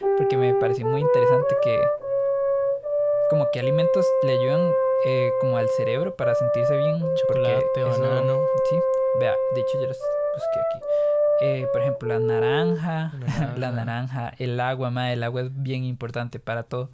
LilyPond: \new Staff \with { instrumentName = "horn" } { \time 4/4 \tempo 4 = 150 g'2 a'8 b'4 cis''8 | d''4 cis''2 d''4~ | d''4 c''2.~ | c''2.~ c''8 d''8~ |
d''4. c''2~ c''8~ | c''1~ | c''4 d''4 e''4 d''4~ | d''4 cis''4 a'2 | }